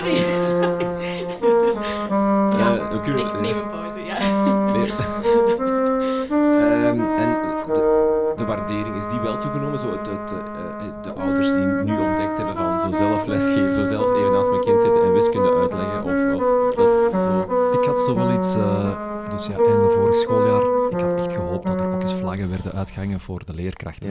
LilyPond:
\new Staff \with { instrumentName = "bassoon" } { \time 4/4 \tempo 4 = 86 f2 ais8 gis8 g4 | gis2 g4 gis8 ais8 | c'4 d'4 dis'4 dis4 | gis1 |
cis'4 dis'4 e'8 dis'8 cis'4 | b4 ais4 b8 gis8 cis'8 b8 | ais8 fis8 b4 fis4 gis4 | ais4 b4 f4 fis4 | }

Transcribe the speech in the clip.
Sorry. sorry. ja, Eh, ik neem een pauze, ja. Nee. Ehm, en de, de waardering, is die wel toegenomen? Zo het, het, eh, eh, de ouders die nu ontdekt hebben van zo zelf lesgeven, zo zelf even naast mijn kind zitten en wiskunde uitleggen, of, of dat zo... Ik had zo wel iets... eh, dus ja, einde vorig schooljaar, ik had echt gehoopt dat er ook eens vlaggen werden uitgehangen voor de leerkrachten.